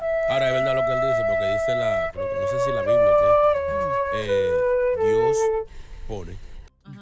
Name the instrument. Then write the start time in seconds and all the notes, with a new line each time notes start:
flute
0.00 E5
2.15 C#5
2.85 D5
3.53 C#5
4.26 B4
4.96 A4